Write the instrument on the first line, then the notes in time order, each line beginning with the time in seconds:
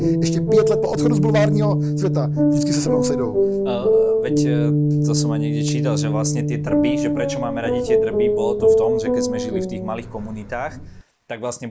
tuba
0.00 E3
0.47 A3
0.94 D3
2.36 D4
2.86 B3
3.33 G3
3.82 A3
4.26 D3
6.69 D4
7.14 C#4
7.64 B3
7.86 A3
8.11 G#3
8.60 A3
9.05 B3
9.51 F#3